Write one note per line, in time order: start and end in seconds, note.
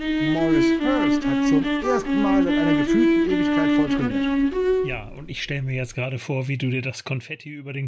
0.00 0.38 D#4
0.38 0.79 E4
0.79 1.20 D4
1.21 1.62 C#4
1.63 1.82 D4
1.82 2.03 G4
2.05 2.46 C#4
2.47 2.86 D4
2.86 3.27 E4
3.30 3.88 D4
3.88 3.98 C#4
4.00 4.10 B3
4.10 4.51 C#4
4.51 4.92 F#4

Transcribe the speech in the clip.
Morris Hurst hat zum ersten Mal seit einer gefühlten Ewigkeit voll trainiert. Ja, und ich stelle mir jetzt gerade vor, wie du dir das Konfetti über den